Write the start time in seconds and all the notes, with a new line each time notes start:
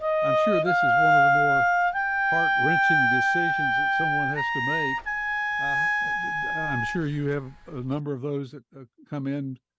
0.00 D#5
0.65 F5
1.92 G5
4.35 A#5
5.04 G#5